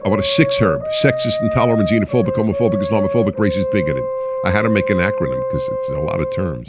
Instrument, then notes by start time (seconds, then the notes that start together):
horn
0.00 C#5
0.80 D#5
2.08 C#5
2.25 C5
2.49 C#5
3.34 C5